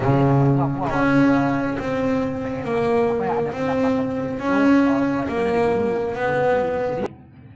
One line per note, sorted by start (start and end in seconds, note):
0.00 0.87 C#3
0.89 1.77 C#4
1.78 2.64 C4
2.64 3.52 A#3
3.52 4.39 C4
4.39 5.27 C#4
5.28 6.15 A#3
6.15 7.03 B3